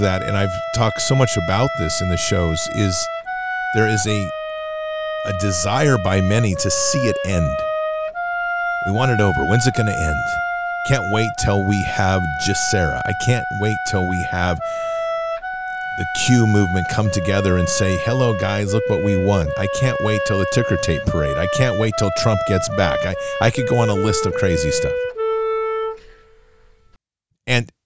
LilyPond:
\new Staff \with { instrumentName = "clarinet" } { \time 4/4 \tempo 4 = 74 e''1 | fis''4 dis''2. | cis''4 dis''4 f''4 fis''4 | f''2 fis''2~ |
fis''2 e''4 fis''4~ | fis''4 cis''2 b'4 | cis''2 d''4 e''4 | d''8 cis''8 b'8 a'8 b'4 a'4 | }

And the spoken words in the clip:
that, and I've talked so much about this in the shows, is there is a a desire by many to see it end. We want it over. When's it going to end? Can't wait till we have GESARA. I can't wait till we have the Q movement come together and say, hello, guys, look what we won. I can't wait till the ticker tape parade. I can't wait till Trump gets back. I, I could go on a list of crazy stuff. And